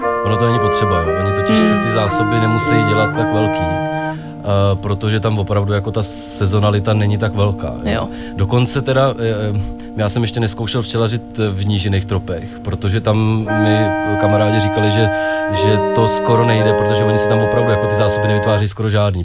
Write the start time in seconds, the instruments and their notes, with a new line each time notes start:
0.00 tuba A#3, trombone F4, horn A#4, trumpet D5
0.53 tuba G#3
1.04 tuba G3, trombone G4, trumpet D#5
1.57 tuba F3
2.07 tuba D#3, trombone F4, trumpet F5
2.63 tuba D3
3.12 tuba D#3, trombone D#4, trumpet G5
4.14 tuba A#3, trombone D4, trumpet F5
13.45 trombone D#4, tuba D#4, trumpet G5
15.52 tuba G3, trumpet A#5
16.54 tuba G#3, horn C5, trumpet G#5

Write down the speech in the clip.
Ono to není potřeba, jo. Oni totiž Mm. si ty zásoby nemusí dělat tak velký, uh, protože tam opravdu jako ta sezonalita není tak velká. Jo. Jo. Dokonce teda, uh, já jsem ještě neskoušel včelařit v nížiných tropech, protože tam mi kamarádi říkali, že, že to skoro nejde, protože oni si tam opravdu jako ty zásoby nevytváří skoro žádný,